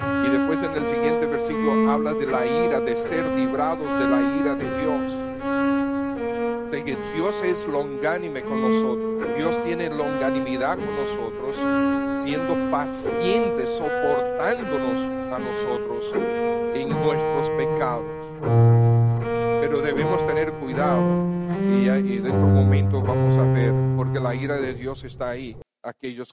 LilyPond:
\new Staff \with { instrumentName = "double bass" } { \time 4/4 \tempo 4 = 78 cis'4 ais4 a4 ais4 | c'4 cis'4 c'4 cis'4 | ais4 gis2 a4 | ais4 c'4 gis4 cis'4 |
c'4 ais4 b4 c'4 | gis4 ais4 dis2 | ais,4 ais4 dis4 f4 | g4 g,4 c2 | }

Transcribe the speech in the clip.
y después en el siguiente versículo habla de la ira, de ser librados de la ira de Dios. Que Dios es longánime con nosotros. Dios tiene longanimidad con nosotros, siendo paciente, soportándonos a nosotros en nuestros pecados. Pero debemos tener cuidado y, dentro de un momento vamos a ver, porque la ira de Dios está ahí, aquellos